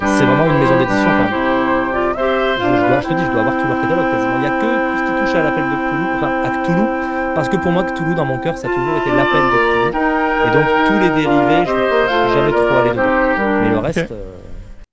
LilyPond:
<<
  \new Staff \with { instrumentName = "flute" } { \time 4/4 \tempo 4 = 139 b'4 c''4 b'4 c''4~ | c''8 d''8 e''4 f''4 g''4~ | g''1~ | g''1~ |
g''1 | a''2 ais''4 g''4~ | g''2 f''4 dis''4 | f''8 dis''8 d''4 c''4 ais'4 | }
  \new Staff \with { instrumentName = "oboe" } { \time 4/4 g'1~ | g'4 c''4. b'8 c''4~ | c''1~ | c''1~ |
c''1~ | c''4 d''2 ais'4~ | ais'2. c''4~ | c''4 ais'4 g'2 | }
  \new Staff \with { instrumentName = "clarinet" } { \time 4/4 d'4 e'4 d'4 e'4~ | e'8 f'8 g'4 f'4 e'4~ | e'1~ | e'1~ |
e'1 | f'2. dis'4~ | dis'2 f'4 g'4 | f'2 dis'4 d'4 | }
  \new Staff \with { instrumentName = "bassoon" } { \time 4/4 g4 e8 f8 g4 c4~ | c4 c'4 d'4 c'4~ | c'1~ | c'1~ |
c'1 | f'8 e'8 d'8 c'8 ais4 dis'4 | dis4 dis'4 d'4 c'8 ais8 | a4 ais4 c'4 g4 | }
>>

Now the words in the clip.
c'est vraiment une maison d'édition. Enfin, je, dois, je te dis, je dois avoir tout leur catalogue quasiment. Il n'y a que tout ce qui touche à l'appel de Cthulhu, enfin à Cthulhu, parce que pour moi, Cthulhu, dans mon cœur, ça a toujours été l'appel de Cthulhu. Et donc, tous les dérivés, je ne suis jamais trop allé dedans. Mais le reste. Euh,